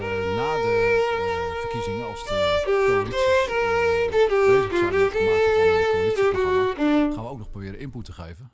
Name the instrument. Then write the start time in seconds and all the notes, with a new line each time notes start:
violin
0.00 A#4
2.26 D5
2.65 G4
3.12 C5
3.47 A#4
4.11 A4
4.29 G4
4.71 F4
4.91 G4
5.13 A4
6.16 G4
6.34 F#4
6.77 D4